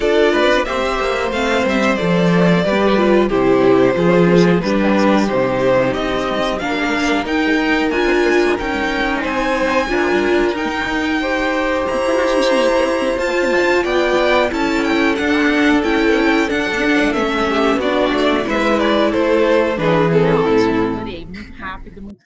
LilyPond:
<<
  \new Staff \with { instrumentName = "violin" } { \time 4/4 \tempo 4 = 91 d''4 e''4 f''8 e''8 d''4~ | d''4 c''2 b'4 | c''4 dis''4 f''4 g''4 | gis''4 g''4 gis''2 |
g''2 ais''2 | a''4 g''4 a''8 g''8 fis''4 | g''4 fis''4 e''4 d''4 | e''8 d''8 c''4 b'8 a'4. | }
  \new Staff \with { instrumentName = "violin" } { \time 4/4 a'8 b'8 c''2. | b'4 g'4 gis'4 g'4~ | g'2 ais'2~ | ais'2 c''4 ais'4~ |
ais'4 c''2.~ | c''4 d''4 a'2~ | a'2~ a'8 g'8 fis'4 | b'4 a'4 gis'4 e'4 | }
  \new Staff \with { instrumentName = "viola" } { \time 4/4 f'4 g'4 c'4 a'4 | g'8 f'8 e'4 f'4 d'4 | dis'2 d'4 dis'4 | f'4 dis'2 f'4 |
dis'4 g'2. | f'2 e'4 d'4 | e'4 d'4 cis'4 d'4 | e'2 d'8 c'4. | }
  \new Staff \with { instrumentName = "cello" } { \time 4/4 d'4 c'8 ais8 a8 g8 f4 | g4 c4 f4 g4 | c4 c'4 ais4 dis'4 | d'4 cis'4 c'4 d'4 |
dis'2 e'2 | f'4 b4 cis'4 d'4 | cis'4 d'4 a4 b8 a8 | gis4 a4 e4 a,4 | }
>>